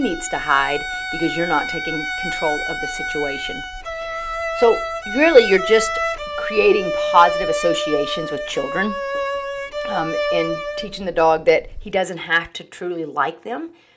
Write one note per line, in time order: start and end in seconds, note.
0.00 3.82 F#5
3.84 5.02 E5
5.02 5.57 F#5
5.57 6.16 E5
6.17 8.52 D5
8.53 9.71 C#5
9.71 10.89 D5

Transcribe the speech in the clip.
needs to hide because you're not taking control of the situation. So, really, you're just creating positive associations with children um, and teaching the dog that he doesn't have to truly like them,